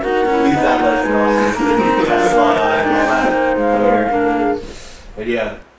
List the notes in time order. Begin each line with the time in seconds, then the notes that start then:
0.00 D#4 F#4 A#4 F#5
0.25 C#4 E4
0.53 B3 D#4 D#5
0.81 A#3 C#5
1.02 G#3 B4 G#5
1.54 A#3 D4 A#4 A#5
1.78 C4 D#4
2.06 D4 F4 F5
2.30 A#3 D4
2.57 D#4 G5
2.83 D4
3.09 C4 C5
3.31 A#3
3.56 G#3 F5
4.08 A#3 D4 A#4
4.36 G#4